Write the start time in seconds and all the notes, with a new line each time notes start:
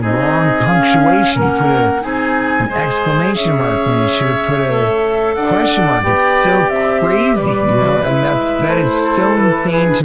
0.00 C4 D#4 G#4 D#5
0.66 C#4 F5
1.34 A#3 A#4 F#5
2.01 C4 D#4 G#4 G#5
2.68 G#3 G#4 C5
3.33 C#4 C#5 E5
4.68 A3 A4
5.34 D4 D5 F#5
6.03 B3 G4 G5
6.69 C4 E5
7.02 C5
7.35 G3 B4 D5
7.67 F#4
8.03 G#3 E4 E5
8.66 A3 C5
9.03 A4
9.35 E3 B4
9.70 G#4
9.84 D4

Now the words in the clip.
wrong punctuation. He put a an exclamation mark when he should have put a question mark. It's so crazy, you know, and that's that is so insane to